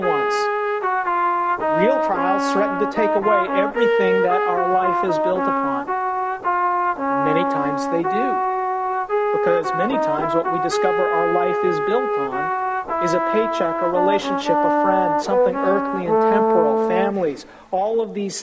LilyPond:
\new Staff \with { instrumentName = "trombone" } { \time 4/4 \tempo 4 = 112 gis'4. fis'8 f'4 dis'4 | cis'4. dis'8 f'8 cis'8 ais'4 | gis'8 fis'8 f'8 dis'8 cis'4 fis'4 | f'4 cis'2 fis'4~ |
fis'4 gis'4 fis'8 dis'8 e'8 fis'8 | gis'2. fis'4 | e'2 d'8 cis'8 d'4~ | d'8 b8 cis'4 a2 | }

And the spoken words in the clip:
ones. Real trials threaten to take away everything that our life is built upon. And many times they do. Because many times what we discover our life is built on is a paycheck, a relationship, a friend, something earthly and temporal, families, all of these